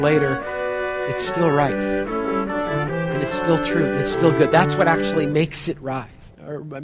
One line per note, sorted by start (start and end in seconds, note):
0.00 0.41 A#3
0.00 0.41 C#4
0.00 0.44 C#5
0.00 0.40 F#5
0.40 1.22 B3
0.40 1.65 F#4
0.40 1.25 B4
0.40 1.22 D5
1.24 1.65 F#3
1.24 1.64 A4
1.24 1.66 C#5
1.64 2.04 G3
1.64 2.05 D4
1.64 2.05 G4
1.64 2.05 B4
2.04 2.25 A3
2.04 2.49 C#4
2.04 2.46 E4
2.04 2.46 A4
2.28 2.47 G3
2.46 2.68 F#3
2.46 2.66 D4
2.46 2.88 A4
2.46 2.87 D5
2.66 2.86 D3
2.66 2.76 E4
2.76 2.87 F4
2.86 3.27 E3
2.86 3.29 G4
2.86 3.09 G4
2.86 3.67 C5
3.13 3.31 E4
3.29 3.70 F#3
3.29 4.11 D4
3.29 3.70 A4
3.67 4.10 G3
3.67 4.49 G4
3.67 4.08 B4
4.09 4.50 C3
4.09 4.52 E4
4.09 4.91 A4
4.49 4.91 D3
4.49 5.35 D4
4.49 4.90 F#4
4.90 5.32 G3
4.90 5.31 G4
4.90 5.35 B4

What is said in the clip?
later, it's still right. And it's still true and it's still good. That's what actually makes it right or